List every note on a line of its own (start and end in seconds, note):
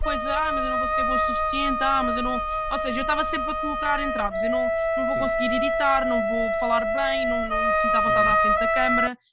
0.02 4.30 D#5
4.30 7.50 E5
7.50 8.56 D#5
8.56 9.07 E5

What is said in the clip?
coisa, ah, mas eu não vou ser boa o suficiente, ah, mas eu não. Ou seja, eu estava sempre a colocar entraves, eu não, não vou Sim. conseguir editar, não vou falar bem, não, não me sinto à vontade Uhum. à frente da câmara,